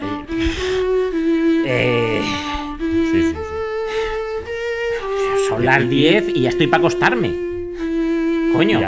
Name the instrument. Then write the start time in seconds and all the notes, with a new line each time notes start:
viola
0.00 D4
0.28 E4
0.56 F#4
1.12 E4
1.67 D4
2.79 E4
3.34 A4
4.45 A#4
5.00 G4
5.57 F4
7.79 E4